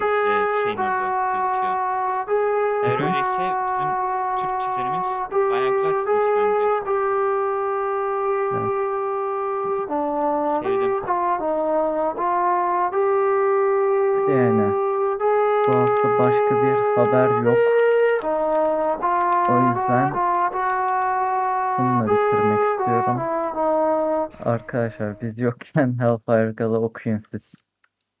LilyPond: \new Staff \with { instrumentName = "trombone" } { \time 4/4 \tempo 4 = 79 gis'4 fis'2 gis'4 | fis'2. g'4 | gis'4 g'2.~ | g'4 d'4 g'8 f'8 dis'4 |
f'4 g'2. | gis'2. ais'4 | dis'4 f'4 fis'8 f'8 fis'4~ | fis'4 gis'4 fis'8 e'8 dis'4 | }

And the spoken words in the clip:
e, sayının adı gözüküyor. Eğer Hı hı. öyleyse bizim Türk çizerimiz bayağı güzel çizmiş bence. Evet. Sevdim. Öyle yani. Bu hafta başka bir haber yok. O yüzden bununla bitirmek istiyorum. Arkadaşlar biz yokken Hellfire Gala okuyun siz.